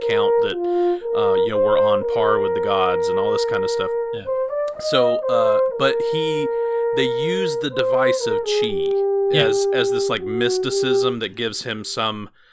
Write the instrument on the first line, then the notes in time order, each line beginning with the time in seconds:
horn
0.00 A#4
0.50 F4
1.01 A#4
1.51 C5
2.00 A#4
4.25 C5
4.49 D5
4.76 D#5
5.22 C5
5.71 A#4
7.70 C5
8.20 A#4
8.43 G#4
8.68 G4
10.18 F#4
10.68 G4